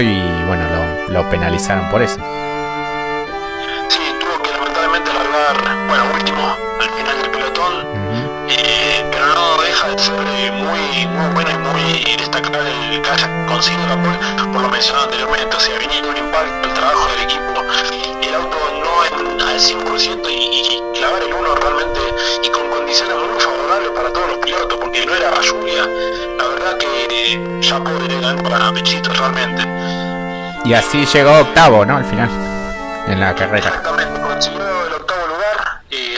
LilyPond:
<<
  \new Staff \with { instrumentName = "violin" } { \time 4/4 \tempo 4 = 55 d''4. e''8 f''4 g''4 | f''8 e''2~ e''8 d''4~ | d''2 e''4 f''4~ | f''4. e''4 f''4 g''8~ |
g''8 dis''4 f''4 d''4.~ | d''2. c''4 | d''4 c''2 f''4~ | f''4 e''2 d''4 | }
  \new Staff \with { instrumentName = "oboe" } { \time 4/4 a'4 b'8 cis''8 d''4. cis''8 | d''2 cis''4 a'4~ | a'4 b'4 cis''4 d''4~ | d''2 cis''8 d''4.~ |
d''8 c''2 ais'4.~ | ais'2. c''4~ | c''8 ais'4. a'2 | f'4 ais'4 a'8 g'8 fis'4 | }
  \new Staff \with { instrumentName = "saxophone" } { \time 4/4 fis'4 g'4 a'4 g'4 | a'4 ais'4 a'8 g'8 fis'4~ | fis'4 g'2 a'4~ | a'2.~ a'8 g'8~ |
g'4. f'2~ f'8~ | f'1~ | f'2. c'4 | d'2 cis'4 a4 | }
  \new Staff \with { instrumentName = "cello" } { \time 4/4 d'4 g4 d4 e'4 | d'4 g4 a4 d4~ | d4 g4 f8 e8 d4 | e8 f8 g8 a4 d'8 c'8 b8~ |
b8 c'8 ais8 a4 ais4.~ | ais2. a4 | ais4 f2. | ais8 a8 g4 a4 d4 | }
>>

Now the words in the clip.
y bueno, lo, lo penalizaron por eso. Sí, tuvo que lamentablemente largar, bueno, último, al final del pelotón, eh, pero no deja de ser eh, muy muy bueno y muy destacar el que haya conseguido la pole por lo mencionado anteriormente, o sea, venía de un impacto el trabajo del equipo, el auto no en, al 100% y, y clavar el uno realmente y con condiciones muy favorables para todos los pilotos, porque no era lluvia, la verdad que ya puedo directamente para Pechito realmente. Y así llegó octavo, ¿no? Al final en la carrera. Exactamente, consiguió el octavo lugar y